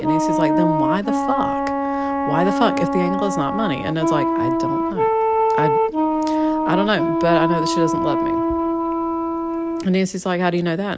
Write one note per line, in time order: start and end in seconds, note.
0.00 0.98 D#4
0.99 3.94 C#4
3.95 4.94 E4
4.94 5.89 A4
5.89 6.88 D#4
6.90 9.84 E4